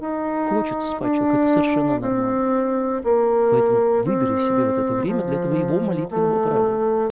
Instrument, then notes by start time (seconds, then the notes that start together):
bassoon
0.00 D#4
1.01 D4
2.01 C4
3.03 A#3
4.04 C4
5.07 F3
6.10 A3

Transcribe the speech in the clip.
Хочется спать человек, это совершенно нормально. Поэтому выбери себе вот это время для твоего молитвенного правила.